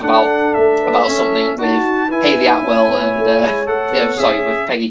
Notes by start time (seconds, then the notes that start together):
0.00 D4 A4 F#5
0.53 A3 E5
0.81 B4
1.06 C#4 A4
1.57 D#4 F#4 A5
2.08 E4 B4 G#5
2.37 D#4
2.61 C#4 C#5
2.88 B3
3.17 A3
3.43 G#3
3.65 A3 A4 F#5
3.91 B3
4.16 C#4 G#4 E5